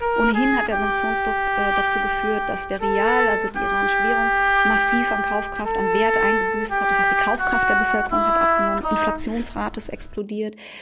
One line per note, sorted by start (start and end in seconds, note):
0.00 0.33 A#4
0.33 0.69 G#4
0.71 2.79 G4
2.79 3.50 A4
3.54 5.64 G4
5.64 6.69 A4
6.69 7.38 G4
7.38 8.08 F#4
8.10 8.80 E4
8.83 9.18 D#4